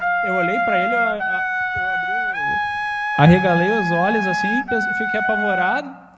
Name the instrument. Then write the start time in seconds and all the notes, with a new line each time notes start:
trumpet
0.00 F5
1.19 F#5
2.33 G#5
4.67 F#5